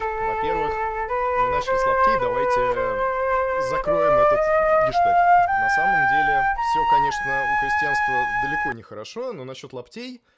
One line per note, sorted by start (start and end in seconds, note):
0.00 1.08 A4
1.08 1.63 B4
1.66 2.18 C5
2.18 2.73 B4
2.75 3.84 C5
3.85 4.35 D5
4.35 4.89 D#5
4.92 5.46 F5
5.46 6.55 G5
6.56 7.10 A#5
7.10 8.72 G#5